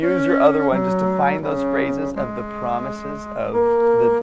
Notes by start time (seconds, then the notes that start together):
0.01 C#4
0.71 F#3
1.41 C#3
2.15 G#3
3.52 A#3